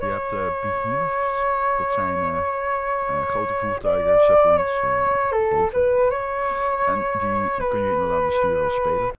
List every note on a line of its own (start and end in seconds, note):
0.00 3.80 C#5
3.83 4.57 D5
4.57 5.32 C#5
5.32 5.70 A4
5.72 6.10 B4
6.10 7.60 C#5
7.60 9.12 B4